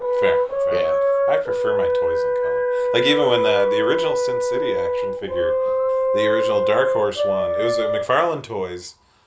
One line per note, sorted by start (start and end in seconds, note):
0.00 0.48 B4
0.49 1.44 C#5
1.45 5.26 B4
5.27 7.16 C5
7.16 8.08 D5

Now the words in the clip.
Fair, fair. Yeah. I prefer my toys in color. Like even when the the original Sin City action figure, the original Dark Horse one, it was a McFarlane Toys,